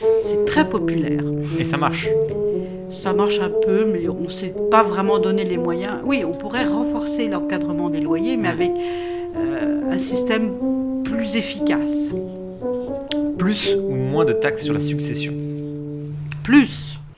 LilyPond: \new Staff \with { instrumentName = "tuba" } { \time 4/4 \tempo 4 = 119 a8 gis8 fis8 e8 d4 e4 | a8 gis8 fis4 gis4 a4 | fis4 gis4 a4 b4 | cis'4 d'2. |
e'4 f'4. e'8 d'8 c'8 | b4 c'4 cis'4 d'4 | fis4 b8 cis'8 d'8 fis8 g4 | a4 d2. | }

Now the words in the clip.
c'est très populaire. Et ça marche? Ça marche un peu, mais on ne s'est pas vraiment donné les moyens. Oui, on pourrait renforcer l'encadrement des loyers, mais avec euh, un système plus efficace. Plus ou moins de taxes sur la succession? Plus.